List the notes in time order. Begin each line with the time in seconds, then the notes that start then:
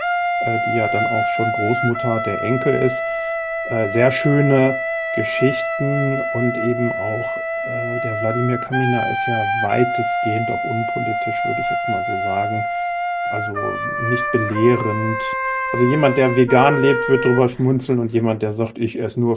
0.00 F5
1.94 E5
8.71 G5
9.69 F5
13.54 D5
14.54 C5
16.47 A#4